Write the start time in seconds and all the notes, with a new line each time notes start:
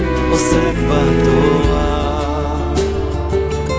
0.00 B2 D#4 F#4 B4
0.72 E3 B3 E4 G#4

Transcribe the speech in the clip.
עוסק בתורה.